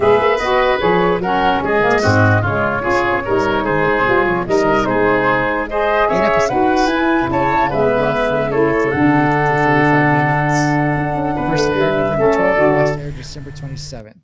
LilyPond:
<<
  \new Staff \with { instrumentName = "flute" } { \time 4/4 \tempo 4 = 148 e''4 dis''4 cis''4 fis''4 | dis''2 cis''2~ | cis''4 c''4. cis''8 dis''4 | c''2 dis''4 e''4 |
fis''4 gis''4 a''4 e''4~ | e''4 cis''4 fis''2~ | fis''1~ | fis''4 e''4. d''4. | }
  \new Staff \with { instrumentName = "oboe" } { \time 4/4 b'2. ais'4 | gis'4 fis'4 f'4 gis'4 | ais'4 gis'2 ais'4 | gis'2 c''4 cis''4 |
b'2 cis''4 b'4~ | b'4 a'2.~ | a'1 | b'2 a'2 | }
  \new Staff \with { instrumentName = "saxophone" } { \time 4/4 gis'4 fis'4 gis'4 cis'4~ | cis'8 ais8 c'4 gis4 f'4 | dis'2 f'4 dis'4~ | dis'2 gis'2 |
fis'4 e'2 b4~ | b4 e'4 d'2~ | d'1~ | d'2 cis'4 fis'4 | }
  \new Staff \with { instrumentName = "tuba" } { \time 4/4 gis8 ais8 b4 f4 fis4 | gis4 gis,4 cis4 cis'4 | g4 gis4 g8 f8 g4 | gis2. cis'4 |
dis'4 e'4 cis'4 gis4~ | gis4 a4 d2~ | d2. d'8 cis'8 | b8 a8 g4 a4 d4 | }
>>